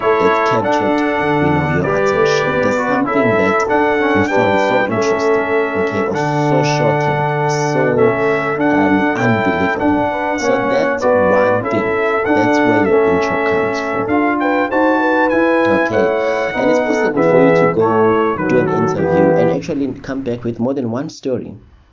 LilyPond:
<<
  \new Staff \with { instrumentName = "trumpet" } { \time 4/4 \tempo 4 = 98 cis''4 fis''2 d''4~ | d''4 e''4 fis''4 g''4 | e''2 fis''2~ | fis''4 e''4 fis''4 g''4 |
fis''2 d''4 e''4 | fis''4 e''2 f''8 g''8 | a''4 gis''4 fis''2 | e''4 cis''4 b'8 a'8 g'4 | }
  \new Staff \with { instrumentName = "horn" } { \time 4/4 a'2. b'4~ | b'4 a'2 b'4 | a'1~ | a'1~ |
a'8 b'8 cis''4 b'4 a'4~ | a'2.~ a'8 b'8 | c''8 b'4. cis''4 b'8 a'8 | gis'4 e'4 fis'4 e'4 | }
  \new Staff \with { instrumentName = "trombone" } { \time 4/4 e'4 d'2 g'4~ | g'8 fis'8 e'4 d'8 cis'8 d'4 | cis'2 d'2~ | d'4 cis'4 d'4 e'4 |
d'4 cis'4 fis'4 e'4 | d'4 cis'2 f'4 | fis'4 e'2 dis'4 | b4 a4 fis4 b4 | }
  \new Staff \with { instrumentName = "tuba" } { \time 4/4 a4 d'4 d4 g8 a8 | b4 cis'4 d'4 g4 | a2 d2~ | d4 a4 d'4 cis'4 |
d'4 ais4 b4 cis'4 | d'4 a2 d'4 | dis'4 e'4 a4 b4 | e4 a4 dis4 e4 | }
>>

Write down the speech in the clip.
that captured, you know, your attention. There's something that you found so interesting, okay, or so shocking, so um, unbelievable. So that one thing that's where your intro comes from. Okay, and it's possible for you to go do an interview and actually come back with more than one story.